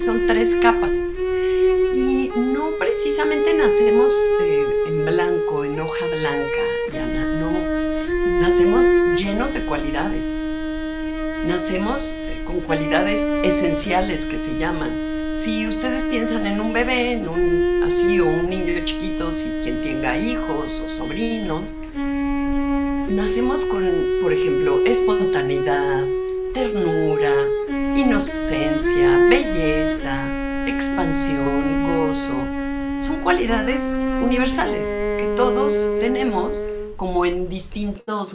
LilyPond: \new Staff \with { instrumentName = "viola" } { \time 4/4 \tempo 4 = 52 f'4 fis'4 gis'2~ | gis'4 ais'4 dis'4 f'4 | dis'2. d'4 | dis'2. f'4 |
dis'2. cis'4 | fis'2. gis'4 | cis'8 dis'8 f'8 dis'8 cis'2~ | cis'4 c'4 gis2 | }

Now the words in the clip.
son tres capas. Y no precisamente nacemos eh, en blanco, en hoja blanca, Diana, no nacemos llenos de cualidades. Nacemos eh, con cualidades esenciales que se llaman. Si ustedes piensan en un bebé, en un así o un niño chiquito, si quien tenga hijos o sobrinos, nacemos con, por ejemplo, espontaneidad, ternura, inocencia, belleza, expansión, gozo. Son cualidades universales que todos tenemos como en distintos